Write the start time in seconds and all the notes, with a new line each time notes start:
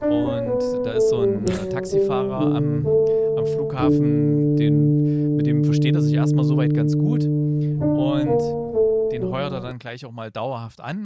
0.01 D4
0.24 C#4
0.46 B3
0.92 A3
1.16 G3
1.44 F#3
1.90 G3
2.36 D3
2.84 A3
3.78 D3
7.80 D4
8.26 A#3
8.73 A3
9.19 F#3